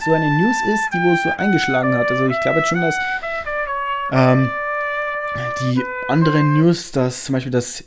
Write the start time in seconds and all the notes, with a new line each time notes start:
0.00 A5
0.91 G5
1.37 F#5
1.82 D5
2.29 E5
2.74 F#5
3.21 E5
3.44 D5
3.66 C#5
4.14 D5
5.75 B4
6.21 C5